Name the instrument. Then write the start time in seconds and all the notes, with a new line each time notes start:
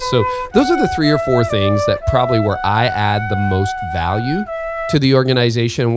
flute
0.00 B4
0.51 F#5
1.01 E5
1.49 D5
2.00 E5
2.48 F#5
4.46 E5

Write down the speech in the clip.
So those are the three or four things that probably where I add the most value to the organization.